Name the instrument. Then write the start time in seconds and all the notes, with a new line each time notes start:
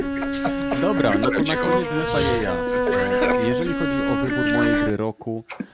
cello
0.01 C#4
1.51 B3
1.82 A#3
2.43 B3
3.65 C#4
4.28 D4